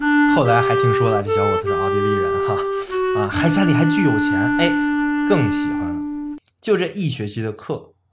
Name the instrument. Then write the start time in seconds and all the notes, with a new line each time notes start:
clarinet
0.00 D4
0.41 G4
1.24 A4
1.63 G4
2.87 F#4
3.31 D4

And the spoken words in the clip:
后来还听说了这小伙子是奥地利人哈，啊，还家里还巨有钱，哎，更喜欢了。就这一学期的课，